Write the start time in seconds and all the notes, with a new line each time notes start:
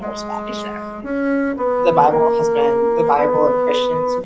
0.00 G#3
1.03 C#4
1.56 B3
2.10 A#3
3.15 B3